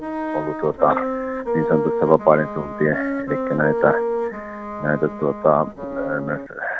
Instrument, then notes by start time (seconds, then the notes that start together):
bassoon
0.00 D#4
0.77 C4
1.44 A#3
2.18 G#3
2.89 C#4
3.26 C4
3.60 A#3
4.31 G#3
5.76 C#3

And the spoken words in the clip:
ollut tuota, niin sanotussa vapaiden suuntien, eli näitä, näitä tuota, myös